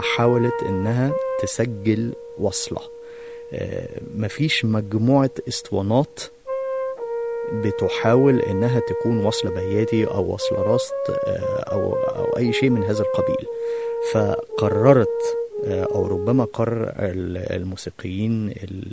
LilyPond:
\new Staff \with { instrumentName = "horn" } { \time 4/4 \tempo 4 = 116 ais'2 c''4 ais'4~ | ais'1~ | ais'1~ | ais'8 c''4 ais'2~ ais'8~ |
ais'1 | c''4 cis''4 c''8 cis''8 c''8 ais'8 | gis'8 ais'8 c''4 ais'2 | a'4 ais'4 gis'2 | }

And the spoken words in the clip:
حاولت إنها تسجل وصلة. آه، مفيش مجموعة اسطوانات بتحاول إنها تكون وصل بياتي أو وصل راست آه، أو أو أي شيء من هذا القبيل. فقررت آه، أو ربما قرر الموسيقيين